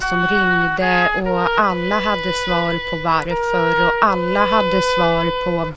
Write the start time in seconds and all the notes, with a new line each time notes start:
0.00 F#4
0.80 G#4
1.25 A#4
1.62 B4
3.29 A#4
4.07 B4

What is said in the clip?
som ringde och alla hade svar på varför och alla hade svar på